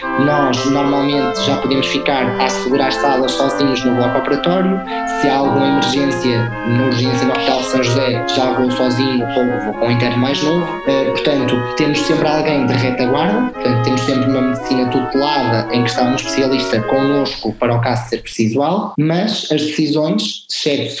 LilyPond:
<<
  \new Staff \with { instrumentName = "flute" } { \time 4/4 \tempo 4 = 111 c''8 d''8 e''4 f''8 e''8 d''4~ | d''4 c''4 d''4 e''4~ | e''4 f''4 g''4 gis''4~ | gis''4 g''8 f''8 dis''4 f''8 g''8 |
gis''4 f''8 fis''8 gis''4 ais''4~ | ais''4 gis''2 fis''4~ | fis''4 gis''4 e''4 fis''4 | gis''4 fis''4 e''4 dis''4 | }
  \new Staff \with { instrumentName = "oboe" } { \time 4/4 g'4 c''2. | b'4 a'4 g'2~ | g'4 a'4 ais'4 gis'8 ais'8 | c''4 cis''4 c''8 ais'8 gis'8 ais'8 |
c''4 gis'4 cis''2~ | cis''4 dis''4 cis''8 b'8 ais'4 | b'4 dis''4. cis''8 b'8 a'8 | gis'4 cis''8 dis''8 gis'8 ais'8 c''4 | }
  \new Staff \with { instrumentName = "clarinet" } { \time 4/4 e'8 f'8 g'4 a'2 | g'4 e'8 f'8 e'8 d'8 c'4~ | c'2 e'4 f'4 | dis'4 cis'4 gis'8 g'8 f'4 |
dis'4 cis'8 dis'8 f'4 fis'8 f'8 | fis'2 f'4 cis'4 | dis'4 gis'2 fis'4 | e'4. dis'8 e'8 fis'8 gis'4 | }
  \new Staff \with { instrumentName = "bassoon" } { \time 4/4 c4 c'8 b8 a8 g8 f4 | g4 a4 b4 c'4~ | c'4 a4 g4 f4 | gis4 ais4 c'4 cis'4 |
c'4 cis'4 cis4 fis8 gis8 | ais4 b4 cis'4 fis4 | b4 c'4 cis'4 dis'4 | e'4 ais8 c'8 cis'4 gis4 | }
>>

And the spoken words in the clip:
nós normalmente já podemos ficar a assegurar salas sozinhos no bloco operatório, se há alguma emergência na urgência no Hospital de São José, já vou sozinho ou vou com um interno mais novo, portanto, portanto, temos sempre alguém de retaguarda, portanto, temos sempre uma medicina tutelada em que está um especialista connosco para o caso ser preciso algo, mas as decisões, exceto se